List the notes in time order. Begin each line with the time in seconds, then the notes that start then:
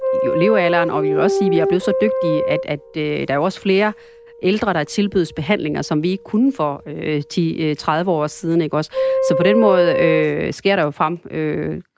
0.00 C5
0.90 G4
1.80 C5
2.67 A#4
8.93 C5